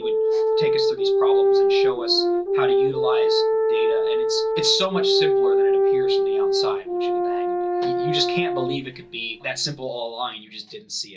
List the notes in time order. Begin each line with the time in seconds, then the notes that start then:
0.00 A4
0.97 G4
1.96 F4
2.45 G4
2.93 A4
4.90 G4
6.85 F4